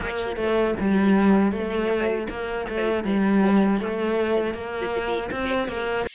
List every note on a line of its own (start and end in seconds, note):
0.00 0.36 A#3
0.36 0.74 A3
0.79 1.52 G3
1.52 2.28 A3
2.29 2.67 A#3
2.69 3.04 A3
3.04 3.80 G3
3.80 4.54 A3
4.54 5.30 A#3
5.31 5.68 C4
5.68 6.06 A#3